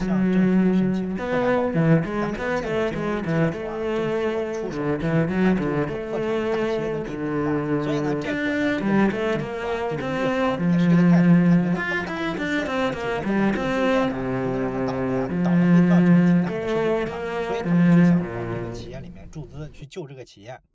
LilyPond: \new Staff \with { instrumentName = "cello" } { \time 4/4 \tempo 4 = 102 fis2 b4 e8 gis8 | b8 a8 gis8 e8 a2 | d8 e8 fis8 d8 a2 | d2 d'4 g8 a8 |
ais4 c'4 f2 | f'8 e'8 d'8 c'8 ais8 g8 c'4 | c2 f2 | a4 ais4 f4 ais,4 | }